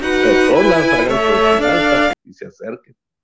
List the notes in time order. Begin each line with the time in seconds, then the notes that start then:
0.00 D#4 F#4 B4 F#5
0.54 E4 G#5
1.06 A3 A4 C#5 E5
1.57 D4 D5 F5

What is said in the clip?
personas hagan confianza y se acerquen.